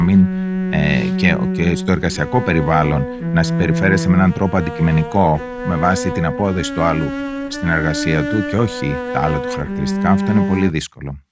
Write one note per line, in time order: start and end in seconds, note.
0.00 2.14 F#3
2.17 3.20 B3
3.20 4.27 E3
4.27 5.34 A#3
5.37 6.44 B3
6.44 7.51 C#4
7.51 8.57 D4
8.57 9.64 B3
9.65 10.70 G3